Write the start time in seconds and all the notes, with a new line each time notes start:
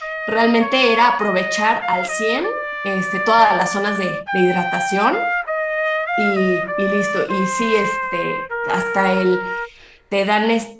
0.00 D#5
0.60 C#5
1.19 D#5
1.81 F5
2.08 D#5
2.42 D5
4.26 G5
5.12 F5
5.46 D#5
6.06 F5
6.35 D#5
6.67 D5
7.28 C5
8.49 A#4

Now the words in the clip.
realmente era aprovechar al 100 este, todas las zonas de, de hidratación y, y, listo. Y sí, este, hasta el te dan,